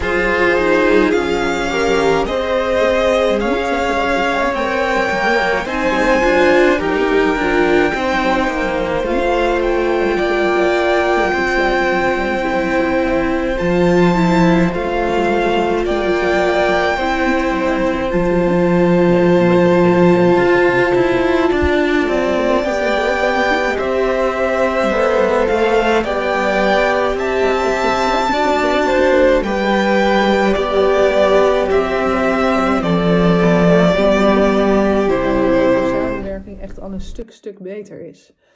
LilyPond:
<<
  \new Staff \with { instrumentName = "violin" } { \time 4/4 \tempo 4 = 53 c''4 f''4 dis''4 f''4 | g''4 gis''4 g''2 | f''8 g''2.~ g''8 | a''4 f''4 g''2 |
a''1 | g''4 e''4. f''8 g''4 | a''2 g''4 d''4 | e''4 d''2 c''4 | }
  \new Staff \with { instrumentName = "violin" } { \time 4/4 gis'4. ais'8 c''4 cis''4~ | cis''4 c''4 ais'4 c''4~ | c''4 d''4 c''2~ | c''2 d''4 c''4~ |
c''2. d''4~ | d''4 c''2 d''4 | e''4 d''8 c''8 b'4 g'4~ | g'4 a'4 g'2 | }
  \new Staff \with { instrumentName = "viola" } { \time 4/4 f'4. g'8 gis'2 | ais'4 dis'8 f'8 g'8 f'8 dis'4 | f'2. e'4 | f'8 e'8 f'2 e'4 |
f'1 | g'2 a'4 g'4~ | g'4 fis'4 g'2 | c'4. b16 a16 b4 e'4 | }
  \new Staff \with { instrumentName = "cello" } { \time 4/4 f'8 dis'8 cis'4 c'4 cis'4 | c'8 ais8 c'8 d'8 dis'8 d'8 c'8 ais8 | a4 ais4 c'2 | f4 a4 ais4 c'4 |
f2 f'8 e'8 d'8 c'8 | b4 c'4 b8 a8 b4 | c'4 d'4 g4 b4 | c'4 f4 g4 c4 | }
>>